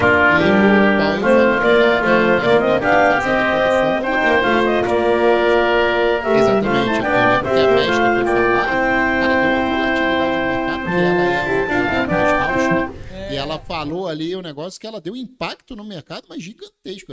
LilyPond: <<
  \new Staff \with { instrumentName = "clarinet" } { \time 4/4 \tempo 4 = 149 ais'2. c''4 | d''4 c''4 d''8 dis''8 f''4 | dis''2 g''4 f''8 dis''8 | d''2.~ d''8 e''8~ |
e''8 f''8 a''8 g''4 e''4 f''8~ | f''8 g''2.~ g''8~ | g''2. a''4~ | a''2 g''2 | }
  \new Staff \with { instrumentName = "oboe" } { \time 4/4 f'4 g'2 f'4~ | f'2. g'4~ | g'2 c''2 | ais'1~ |
ais'8 c''4 d''4 c''4.~ | c''8 d''4 c''2~ c''8~ | c''1~ | c''4 f''4 d''4 c''4 | }
  \new Staff \with { instrumentName = "horn" } { \time 4/4 d'2. c'4 | ais4 f4 ais8 c'8 d'4 | c'2 dis'4 f'4~ | f'2.~ f'8 g'8~ |
g'8 f'8 e'8 d'4 g'4 f'8~ | f'4. e'2~ e'8~ | e'2. f'4~ | f'8 g'8 f'8 e'8 d'4 e'4 | }
  \new Staff \with { instrumentName = "double bass" } { \time 4/4 ais4 g2 a4 | ais4 a4 ais4 b4 | c'2~ c'8 ais8 a4 | ais2.~ ais8 a8 |
g8 a4 b4 c'8 ais8 a8~ | a8 ais4 c'2~ c'8~ | c'2. f4 | f'8 e'8 d'8 c'8 b4 c'4 | }
>>